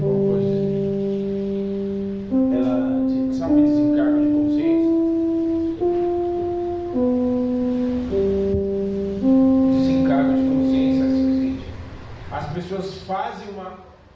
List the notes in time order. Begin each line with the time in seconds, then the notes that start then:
0.00 G3
2.30 C4
3.46 D4
4.60 E4
5.80 F4
6.93 B3
8.10 G3
9.21 C4